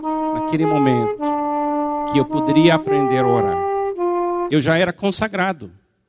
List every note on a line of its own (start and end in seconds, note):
0.00 0.56 D#4
0.59 1.15 G#4
1.15 2.27 D4
2.27 2.83 D#4
2.83 3.93 G4
3.93 4.49 F4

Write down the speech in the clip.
naquele momento, que eu poderia aprender a orar. Eu já era consagrado